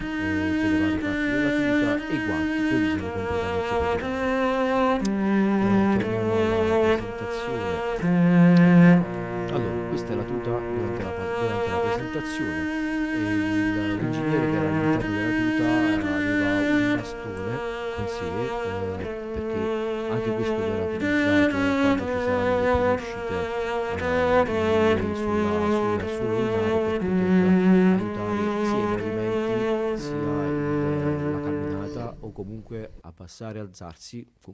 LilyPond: \new Staff \with { instrumentName = "cello" } { \time 4/4 \tempo 4 = 60 dis'4 d'4 dis'4 ais4 | c'4 g4 a4 ais4 | f4 ais,2 ais4 | dis'2 dis4 dis'4 |
d'4 ais2 a4~ | a4 d'8 cis'8 b4 ais4 | b8 a8 gis4 a4 fis4 | gis4 a4 d2 | }